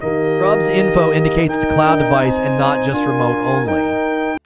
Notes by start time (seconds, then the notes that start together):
0.00 D#3 A#3 G4 D#5
1.45 D#4 A#4 G5
1.84 D4
2.19 C4 C5 G#5
2.91 D4 F4 A#4
3.64 D#4 G5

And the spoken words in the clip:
Grubb's info indicates it's a cloud device and not just remote only.